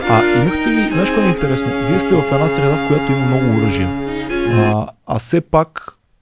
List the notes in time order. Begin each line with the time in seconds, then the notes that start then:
0.00 D4 F4 A#4 F5
0.45 D#4 G5
0.90 C4 G#4 G#5
1.37 C#4 F5
2.27 C#3
4.06 D#4
4.28 C#4 F4 G#5
4.50 C4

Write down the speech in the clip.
А имахте ли, знаеш кое ми е интересно? Вие сте в една среда, в която има много оръжия. А, а все пак,